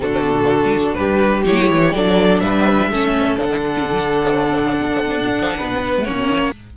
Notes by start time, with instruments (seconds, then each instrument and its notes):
0.01 cello D3, viola D4, violin F#4 A4
0.94 cello G3, violin G4 B4
1.45 cello F#3, viola E4, violin C#5
1.69 cello E3
1.94 cello F#3, viola D4, violin A4 D5
2.39 cello G3, violin B4 E5
2.89 cello A3, viola C#4, violin A4
3.38 cello D3, viola D4, violin F#5
5.10 cello D4
5.56 cello B3, violin B4
6.04 cello A#3, viola C#4, violin C#5